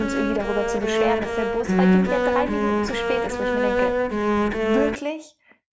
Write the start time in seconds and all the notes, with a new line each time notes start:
0.00 C#4
0.41 A#3
0.81 A3
1.23 A#3
1.68 F#3
2.05 B3
2.48 G#3
2.89 A#3
3.30 B3
4.10 G#3
4.52 A3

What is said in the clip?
uns irgendwie darüber zu beschweren, dass der Bus heute wieder drei Minuten zu spät ist, wo ich mir denke, wirklich?